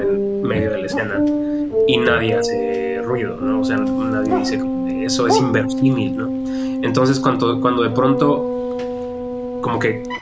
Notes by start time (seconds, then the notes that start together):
0.00 G3
0.55 C#4
1.14 D4
1.70 A3
2.26 A#3
3.40 C4
7.90 B3